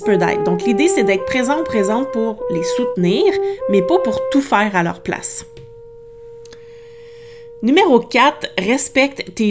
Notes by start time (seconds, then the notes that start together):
0.01 G#4
0.60 G4
1.17 C5
2.38 B4
2.99 G4
3.57 C5
4.44 A#4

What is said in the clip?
peu d'aide. Donc, l'idée, c'est d'être présent ou présente pour les soutenir, mais pas pour tout faire à leur place. Numéro 4, respecte tes